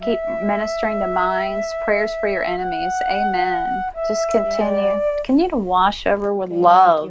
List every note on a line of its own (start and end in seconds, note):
0.00 2.57 E5
2.57 3.91 F#5
3.93 4.60 E5
4.60 5.27 D5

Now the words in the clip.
Keep ministering to minds. Prayers for your enemies. Amen. Just continue. Yes. Continue to wash over with Thank love.